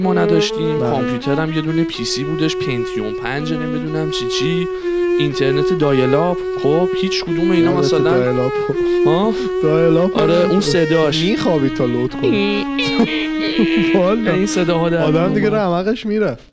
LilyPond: \new Staff \with { instrumentName = "viola" } { \time 4/4 \tempo 4 = 124 gis4 a4 b8 cis'8 dis'8 e'8 | fis'2. b4 | fis'2 f'4 fis'4 | gis'4 fis'2 e'4 |
fis'4 gis'4 f'4 fis'4~ | fis'4 gis'4 ais'4 dis'4~ | dis'4 cis'2 dis'4 | e'4 dis'2 c'4 | }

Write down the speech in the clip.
ما نداشتیم بله. کامپیوتر هم یه دونه پی سی بودش پنتیوم پنج نمی‌دونم چی چی اینترنت dial-up خب هیچ کدوم اینا مثلا dial-up و ها؟ dial-up و آره، اون صداش. میخوابی تا لود کنی. والا. این صداها در آدم دیگه. رمقش میره